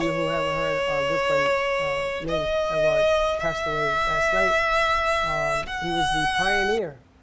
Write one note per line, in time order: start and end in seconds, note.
0.00 2.24 C#5
2.28 3.39 D#5
3.39 5.66 E5
5.66 6.79 F#5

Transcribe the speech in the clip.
of you who haven't heard, our good friend uh, Lynn Everard passed away last night. Um, he was the pioneer